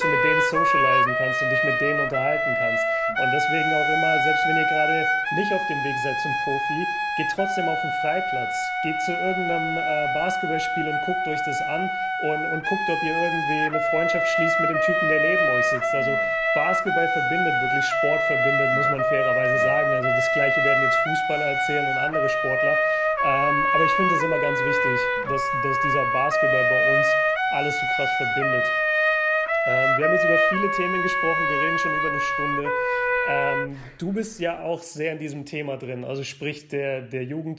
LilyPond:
\new Staff \with { instrumentName = "trumpet" } { \time 4/4 \tempo 4 = 57 b'8 cis''8 dis''4 e''4 fis''4~ | fis''4 gis''2 fis''4~ | fis''1 | gis''4 e''4 dis''4 e''4 |
fis''4 e''4 dis''4 e''4 | fis''4 dis''4 cis''4 b'4 | cis''4 dis''4 fis''4 dis''4 | e''8 dis''8 cis''2 b'4 | }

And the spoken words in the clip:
du mit denen socialisen kannst und dich mit denen unterhalten kannst. Und deswegen auch immer, selbst wenn ihr gerade nicht auf dem Weg seid zum Profi, geht trotzdem auf den Freiplatz. Geht zu irgendeinem äh, Basketballspiel und guckt euch das an und, und guckt, ob ihr irgendwie eine Freundschaft schließt mit dem Typen, der neben euch sitzt. Also. Basketball verbindet, wirklich Sport verbindet, muss man fairerweise ja. sagen. Also das Gleiche werden jetzt Fußballer erzählen und andere Sportler. Ähm, aber ich finde es immer ganz wichtig, ja. dass, dass dieser Basketball bei uns alles so krass verbindet. Ähm, wir haben jetzt über viele Themen gesprochen, wir reden schon über eine Stunde. Ähm, du bist ja auch sehr in diesem Thema drin, also sprich der, der Jugend